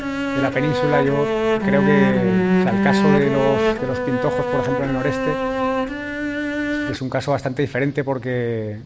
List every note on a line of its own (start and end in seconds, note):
0.00 0.53 C#4
0.53 1.06 B3
1.07 1.61 A3
1.61 2.14 G3
2.14 2.68 F#3
2.68 3.22 G3
3.22 3.75 A3
3.75 4.83 B3
4.85 5.87 C4
5.87 6.94 D4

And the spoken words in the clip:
de la península, yo creo que, o sea, el caso de los, de los pintojos, por ejemplo, en el noreste, es un caso bastante diferente porque